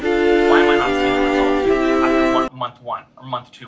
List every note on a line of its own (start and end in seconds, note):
0.00 0.81 D4
0.00 0.84 F4
0.00 0.83 A4
0.00 1.68 F5
0.81 1.64 B3
0.81 1.63 D4
0.81 2.47 G4
1.63 2.48 C4
1.63 2.46 E4
1.63 2.48 E5